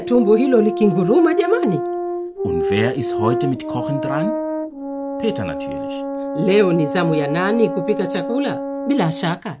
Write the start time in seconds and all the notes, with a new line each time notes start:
0.00 F4
2.35 G4
2.94 F4
3.53 D#4
4.70 C#4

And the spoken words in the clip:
tumbo hilo likinguruma jamani Und wer ist heute mit Kochen dran? Peter natürlich. leo ni zamu ya nani kupika chakula bila shaka